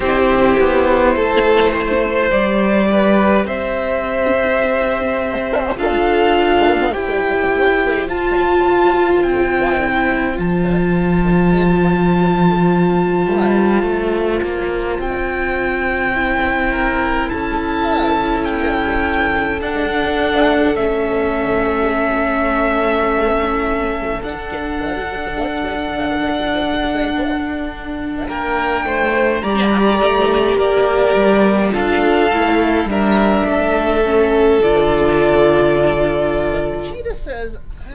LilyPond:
<<
  \new Staff \with { instrumentName = "violin" } { \time 4/4 \tempo 4 = 52 c''2 d''4 e''4~ | e''4 f''4 g''4 a''4 | g''4 a''2.~ | a''4 g''2 a''4 |
g''4 fis''4 e''2~ | e''4 fis''2.~ | fis''8 g''4 ais''4 d''4 f''8~ | f''8 e''4. d''2 | }
  \new Staff \with { instrumentName = "violin" } { \time 4/4 g'4 a'8 c''4 b'8 c''4~ | c''4 a'4 c''2~ | c''1~ | c''2~ c''8 ais'8 a'4~ |
a'1~ | a'1~ | a'8 ais'8 c''8 d''4 ais'4 a'8~ | a'8 ais'8 a'2. | }
  \new Staff \with { instrumentName = "viola" } { \time 4/4 e'2 g'2~ | g'4 f'4 g'4 f'4~ | f'8 e'8 f'2.~ | f'2 e'2~ |
e'4 d'4 cis'2~ | cis'4 d'2.~ | d'4. g'2 f'8 | e'8 d'4 cis'8 f'2 | }
  \new Staff \with { instrumentName = "cello" } { \time 4/4 c'8 b8 a4 g4 c'4~ | c'4 d'4 e'4 f'4 | c'4 f2~ f8 g8 | a8 ais8 c'2 cis'4~ |
cis'4 d'4 a2~ | a4 d'2.~ | d'8 ais8 a8 g8 a8 ais8 g8 d'8 | a8 g8 a4 d2 | }
>>